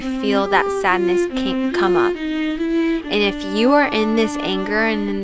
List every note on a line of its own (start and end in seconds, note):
0.00 0.41 C4
0.41 0.85 G4
0.90 1.30 F4
1.30 1.71 C4
1.71 2.15 F4
2.15 2.58 D#4
2.58 3.01 E4
3.03 5.21 D4